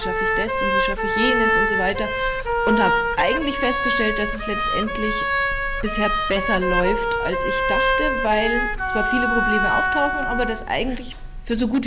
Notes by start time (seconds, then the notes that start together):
0.00 A4
0.47 C5
0.96 A4
1.94 C5
2.45 A#4
3.17 C5
3.40 C#5
4.38 D#5
4.86 C#5
5.84 D#5
6.34 C#5
6.60 C5
6.83 A#4
7.31 C5
8.28 G#4
8.77 F#4